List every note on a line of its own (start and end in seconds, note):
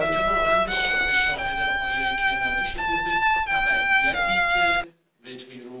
0.00 0.67 E5
0.67 1.36 F#5
1.37 2.75 G5
2.77 3.46 A5
3.46 4.13 G5
4.13 4.82 F5